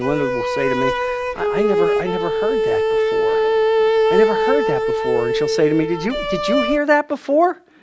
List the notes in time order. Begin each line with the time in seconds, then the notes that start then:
0.00 B4
1.38 G#4
2.05 A4
6.10 D5